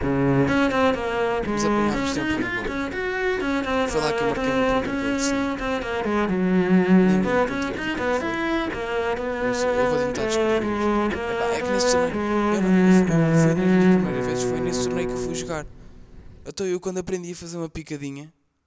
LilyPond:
\new Staff \with { instrumentName = "cello" } { \time 4/4 \tempo 4 = 124 cis4 cis'8 c'8 ais4 gis4 | cis'8 dis'8 f'8 cis'8 fis'4 cis'8 c'8 | ais4 c'4 cis'4. c'8 | ais8 gis8 fis2 b8 cis'8 |
dis'8 b8 e'4 ais4 b4~ | b4 a4 gis4 ais4 | b4 gis4 fis4 e4 | fis4 b,2. | }